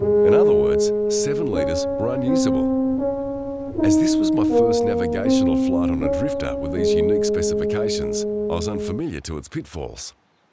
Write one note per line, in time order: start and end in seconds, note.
0.00 1.50 G#3
1.53 2.26 C#4
2.26 2.98 C4
2.98 3.73 C#4
3.77 4.49 D#4
4.49 5.24 A#3
5.24 5.99 C4
6.01 6.75 C#4
6.75 9.00 G#3